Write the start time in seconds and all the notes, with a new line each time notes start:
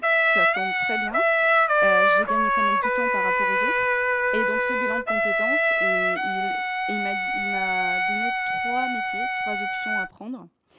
0.02 E5
0.54 F#5
1.13 E5
1.67 D5
2.27 C#5
2.82 B4
5.06 E5
6.16 F#5